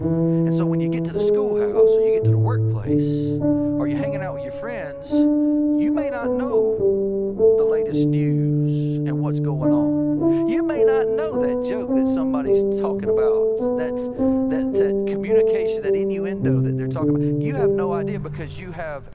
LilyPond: \new Staff \with { instrumentName = "tuba" } { \time 4/4 \tempo 4 = 106 e2 gis4 a4 | a,4 d4 d'4 cis'4~ | cis'4 d'4. cis'8 b8 a8 | g4 a4 d2~ |
d4 d'4 e'4 a4 | b4 c'4 g4 a4 | b4 c'4 g4 a4 | g4 c4 d4 g4 | }